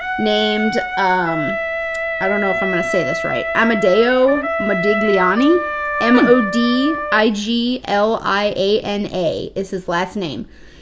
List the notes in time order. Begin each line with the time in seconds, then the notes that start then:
0.00 F#5
1.25 E5
4.09 F#5
4.26 D5
4.42 E5
5.35 D5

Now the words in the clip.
named um I don't know if I'm going to say this right. Amedeo Modigliani. M O D I G L I A N A is his last name.